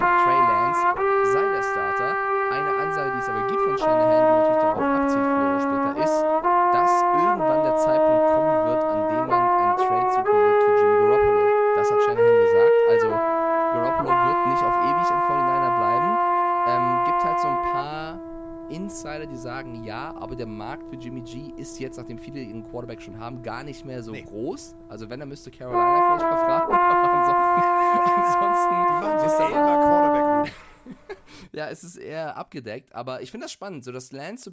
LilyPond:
\new Staff \with { instrumentName = "trombone" } { \time 4/4 \tempo 4 = 63 f'4 g'2. | dis'4 cis'4~ cis'16 dis'8 f'4 dis'16~ | dis'4.~ dis'16 f'8 fis'8 gis'4~ gis'16~ | gis'8. ais'4 e'4 f'4~ f'16~ |
f'2~ f'8. e'4~ e'16~ | e'1~ | e'2. f'8 e'8 | f'2~ f'8 dis'8 d'4 | }